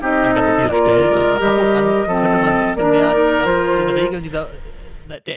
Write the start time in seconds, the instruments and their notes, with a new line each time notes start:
0.00 bassoon C4, clarinet D#4, oboe G4, flute D#5
0.34 oboe A4
0.69 bassoon A#3, clarinet F4, oboe A#4, flute D5
1.09 bassoon G#3
1.37 bassoon G3, clarinet G4, flute D#5
2.06 bassoon F3, clarinet C4, oboe A4
2.74 bassoon A#3, clarinet D4, oboe A#4, flute D5
3.11 clarinet D#4
3.44 bassoon F3, clarinet F4, flute C5